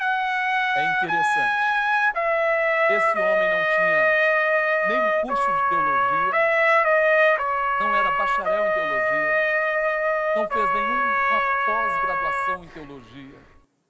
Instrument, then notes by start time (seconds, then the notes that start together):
trumpet
0.00 F#5
1.07 G#5
2.14 E5
3.14 D#5
5.28 C#5
6.32 E5
6.84 D#5
7.38 C#5
8.44 D#5
10.50 C#5